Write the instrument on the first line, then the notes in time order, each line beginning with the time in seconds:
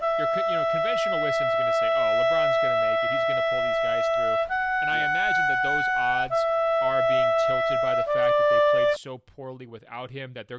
clarinet
0.00 E5
4.48 F#5
6.29 E5
8.06 D5